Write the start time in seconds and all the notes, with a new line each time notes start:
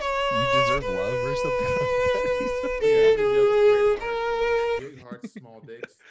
0.00 C#5
0.80 B4
2.80 A4
3.17 G#4
4.00 A#4